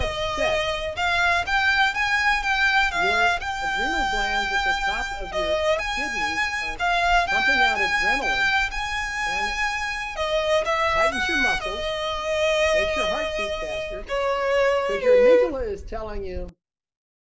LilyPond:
\new Staff \with { instrumentName = "violin" } { \time 4/4 \tempo 4 = 124 dis''2 f''4 g''4 | gis''4 g''4 f''4 g''4~ | g''2. dis''4 | gis''2 f''4 g''4 |
gis''4 g''4 gis''2~ | gis''4 dis''4 e''4 fis''4 | dis''1~ | dis''4 cis''2 b'4 | }